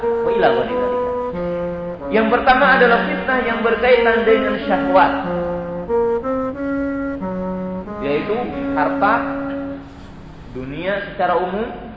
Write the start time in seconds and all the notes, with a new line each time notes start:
0.00 A#3
0.66 B3
1.32 F3
1.98 C#3
2.61 F#3
3.27 G#3
3.91 A#3
4.25 C4
4.60 C#4
5.22 F3
5.87 A#3
6.22 C4
6.52 C#4
7.19 F#3
7.84 G#3
8.48 C#4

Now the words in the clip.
wa ila yang pertama adalah fitnah yang berkaitan dengan syahwat. Yaitu harta, dunia secara umum,